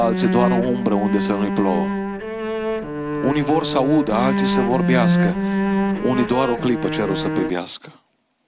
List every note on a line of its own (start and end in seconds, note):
0.00 0.62 F#3
0.64 2.20 G3
2.20 2.82 A3
2.82 4.07 D3
4.08 4.71 G3
4.71 5.32 F3
5.32 5.95 G3
5.99 6.28 G#3
6.28 6.58 A#3
6.58 7.50 D#3